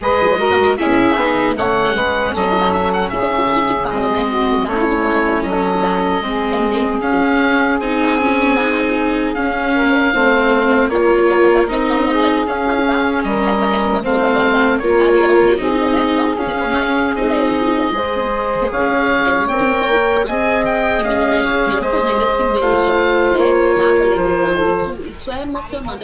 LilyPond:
<<
  \new Staff \with { instrumentName = "oboe" } { \time 4/4 \tempo 4 = 77 dis''4 e''4 fis''4 dis''8 e''16 fis''16 | e''4 dis''4 cis''4 dis''4~ | dis''4 f''4 gis''2 | f''2 cis''4 dis''4 |
f''4 dis''4 f''4 cis''4 | dis''4 f''4 dis''2 | f''4 g''4 gis''8 g''8 f''4 | dis''4 f''4 cis''4 c''4 | }
  \new Staff \with { instrumentName = "saxophone" } { \time 4/4 b'8 ais'8 gis'4 cis''8 b'8 a'4 | gis'4. fis'8 e'4 a'4 | gis'1~ | gis'8 ais'8 c''4 ais'4. gis'8~ |
gis'4 ais'4 c''4 ais'4 | gis'2. c''4 | cis''2 dis''4. cis''8 | c''2~ c''8 ais'4 a'8 | }
  \new Staff \with { instrumentName = "viola" } { \time 4/4 gis'8 fis'8 e'8 dis'8 cis'2~ | cis'4 c'4 cis'2 | c'4 cis'4 dis'8 cis'8 dis'4 | cis'4 c'4 f'4 dis'4 |
cis'2 c'4 f'4 | dis'4 cis'4 dis'4 gis'4~ | gis'4 ais'4 gis'2~ | gis'4 f'2. | }
  \new Staff \with { instrumentName = "bassoon" } { \time 4/4 gis4 cis'8 b8 a8 gis8 fis4 | cis4 gis4 a4 fis4 | gis4 cis'4 c'2 | cis'4 a4 ais4 c'4 |
cis'4 g4 a4 ais4 | c'4 cis'4 c'4 gis4 | cis'4 c'8 ais8 c'4 cis'4 | gis4 a4 ais4 f4 | }
>>